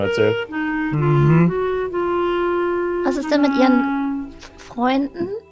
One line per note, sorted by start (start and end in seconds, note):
0.00 0.48 A#4
0.48 0.95 D#4
0.98 1.45 F4
1.45 1.89 F#4
1.89 3.19 F4
3.19 3.31 D#4
3.33 4.28 C#4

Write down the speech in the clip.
erzählt. Mhm. Was ist denn mit Ihren F Freunden?